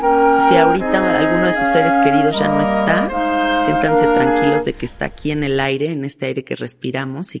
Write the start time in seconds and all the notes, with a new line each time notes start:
0.00 A#3 C#4 A#4 G5
0.77 C4 D#4 G#4 D#5
1.55 C#4 F5
2.30 G3 A#3 A#4 D#5
3.08 G#3 D#4 C5 F5
3.86 A#3 D4 A#4
4.25 G#4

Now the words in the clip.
si ahorita alguno de sus seres queridos ya no está, siéntanse tranquilos de que está aquí en el aire, en este aire que respiramos y